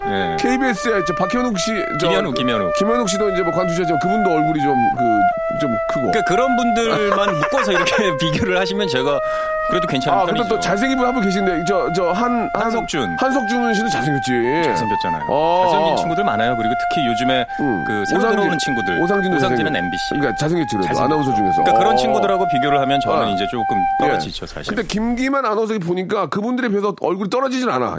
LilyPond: \new Staff \with { instrumentName = "flute" } { \time 4/4 \tempo 4 = 79 g'4 d''4 e''4 d''4 | e''4 f''4 g''8 f''8 e''4 | f''4 d''4 c''4 ais'4 | dis''4 f''2.~ |
f''4 g''2 a''4 | ais''4 f''2 g''4~ | g''2. gis''4 | g''4 f''2 g''4 | }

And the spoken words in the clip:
나- 예. KBS에 저 박현욱 씨, 저 김현욱, 그- 김현욱. 김현욱 씨도 이제 뭐 관두셨지만 그분도 얼굴이 좀그 좀 크고. 그러니까 그런 분들만 묶어서 이렇게 비교를 하시면 제가 그래도 괜찮은 아, 편이죠. 근데 또 잘생긴 분 한 분 계신데 저 저 한 한석준. 한석준 씨는 잘생겼지. 잘생겼잖아요. 어. 잘생긴 친구들 많아요. 그리고 특히 요즘에 그 새로 오상진- 들어오는 친구들. 오상진도 오상진은 MBC. 그러니까 잘생겼지 그래도 아나운서 중에서. 그러니까 그런 어. 친구들하고 비교를 하면 저는 어. 이제 조금 예. 떨어지죠 사실. 근데 김기만 아나운서 보니까 그분들에 비해서 얼굴이 떨어지진 않아.